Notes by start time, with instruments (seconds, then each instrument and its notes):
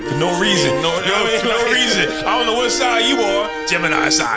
0.00 cello D4, viola F4, violin A#4 A#5
0.41 cello C4, violin C5
0.85 cello A#3, viola A#4, violin D5 F5
1.71 cello D#4, violin D#5 G5
2.56 cello D4, viola F4, violin A#4 F5
3.41 cello D#4, viola D#4, violin G5